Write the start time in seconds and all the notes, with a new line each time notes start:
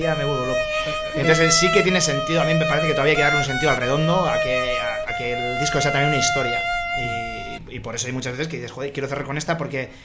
0.01 D#5
1.23 E5
1.88 D#5
3.14 F5
3.48 F#5
3.80 D#5
5.07 F5